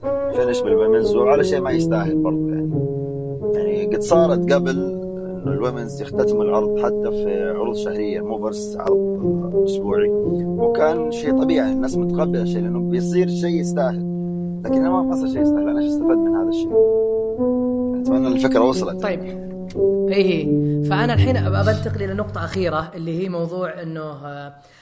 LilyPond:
\new Staff \with { instrumentName = "tuba" } { \time 4/4 \tempo 4 = 88 cis'8 b8 a8 gis8 fis8 e8 dis4 | cis4 gis4 f4 fis4 | cis4 gis2.~ | gis4 g8 f8 g8 gis8 f8 ais8~ |
ais8 c'4 f2~ f8~ | f4. c'4 d'4 e'8~ | e'8 a4 b4 c'4 fis8~ | fis4 g4 d4 g,4 | }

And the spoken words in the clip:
فينش بالومنز وعلى شيء ما يستاهل برضو يعني. يعني قد صارت قبل إنه الومنز يختتم العرض حتى في عروض شهرية مو بس عرض آه، أسبوعي. وكان شيء طبيعي الناس متقبلة الشيء لأنه بيصير شيء يستاهل. لكن ما ما صار شيء يستاهل. أنا إيش استفدت من هذا الشيء؟ أتمنى الفكرة وصلت. طيب. إيه فأنا الحين بنتقل إلى نقطة أخيرة اللي هي موضوع إنه آه،